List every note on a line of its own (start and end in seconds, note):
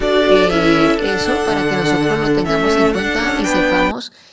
0.00 0.49 D4
0.00 0.49 F#4
0.00 3.43 A4
0.00 0.49 D5
0.49 0.97 C#4
0.49 1.00 E4
0.49 0.98 E5
0.97 1.46 D4
0.97 2.45 D4
0.97 2.44 F#5
1.50 2.45 D3
2.44 2.94 A3
2.44 2.94 C#4
2.44 2.93 E5
2.93 3.91 D4
2.93 3.19 D4
2.93 3.42 F#5
3.20 3.45 C#4
3.43 3.91 B3
3.43 3.91 B4
3.43 3.91 G5